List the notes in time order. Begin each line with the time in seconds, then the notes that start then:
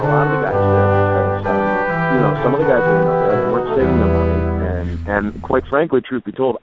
0.00 D3 D4 F#4 A4
0.25 C4
0.46 G2 B3 D4 G4
1.42 G3 D4 G4 B4
1.68 F#3
1.87 E3 E4
2.13 D3
2.35 C#3 A4
2.59 D#3 B3 F#4
2.81 E3 G4
3.05 E4
3.29 B2 F#4
3.54 D#4
3.67 A3
3.76 E2 G3 B3 E4